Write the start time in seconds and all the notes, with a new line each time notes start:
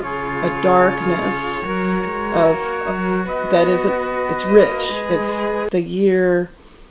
0.00 C#3 F4 G#4 C#5
1.63 F#3 F#4 A#4
2.05 G#3
2.46 A#3
2.87 F#3
3.24 B3 B4 D#5
4.48 A#3
4.88 G#3 G#4